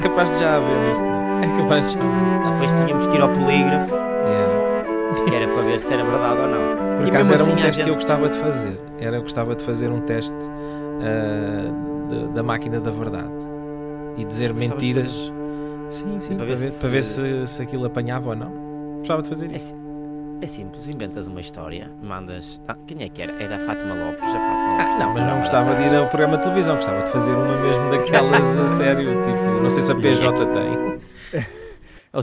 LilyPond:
<<
  \new Staff \with { instrumentName = "flute" } { \time 4/4 \tempo 4 = 62 b'2 cis''4 d''8 fis''8 | e''4 cis''4 d''4 e''4~ | e''4 fis''2.~ | fis''1~ |
fis''1~ | fis''1~ | fis''4 a''4 fis''4. e''8 | d''4 cis''8 d''16 e''16 cis''4 b'4 | }
  \new Staff \with { instrumentName = "horn" } { \time 4/4 fis'4 g'2 a'4 | b'4 a'8 g'8 fis'4 b'4 | a'1~ | a'1~ |
a'1~ | a'1~ | a'2~ a'8 b'8 cis''4~ | cis''8 b'4 ais'16 gis'16 ais'4 fis'4 | }
  \new Staff \with { instrumentName = "saxophone" } { \time 4/4 d'2 e'4 d'8 cis'8 | b4 e'4 d'2 | cis'4 d'2.~ | d'1~ |
d'1~ | d'1~ | d'4 e'4 d'4 cis'4 | d'8 fis'8 g'8 cis'8 fis'8 e'8 dis'4 | }
  \new Staff \with { instrumentName = "cello" } { \time 4/4 b8 a8 g4 fis8 e8 fis4 | gis4 a4 b8 a8 g4 | a4 d2.~ | d1~ |
d1~ | d1 | d'4 cis'4 d'4 ais4 | b4 e4 fis4 b,4 | }
>>